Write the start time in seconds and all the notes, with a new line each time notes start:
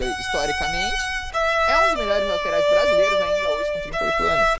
0.01 F#5
1.33 E5
1.95 D5
3.92 E5